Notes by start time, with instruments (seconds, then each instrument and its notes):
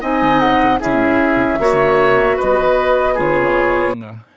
0.00 bassoon C4, clarinet D#4, oboe D#5, flute G#5
0.39 flute F#5
0.79 bassoon C#4, clarinet E4, oboe G#4, flute E5
1.58 bassoon A#3, clarinet F#4, oboe C#5
2.36 bassoon B3, oboe B4, flute D#5
3.14 clarinet F4, oboe G#4, flute C#5